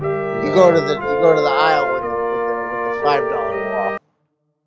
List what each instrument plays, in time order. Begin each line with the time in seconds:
0.00 tuba G3, trombone G4, horn A#4, trumpet E5
0.96 tuba A3, trombone F4, horn C5, trumpet F5
2.01 tuba A#3, horn A#4, trumpet D5
3.00 tuba A3, trombone G4
3.48 tuba G3, trumpet D#5